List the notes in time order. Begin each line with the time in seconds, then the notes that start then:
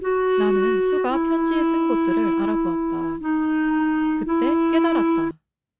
0.00 F#4
1.08 E4
3.19 D#4
4.25 E4